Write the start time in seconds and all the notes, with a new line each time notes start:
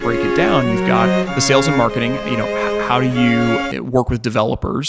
0.00 C#4 F4 G#4 C#5
0.61 F#3 F#4
0.67 A#4
0.93 C5 D#5
1.25 C#3 G#4 C#5 F5
1.85 G#3 C5 D#5
3.10 C#4 C#5 F5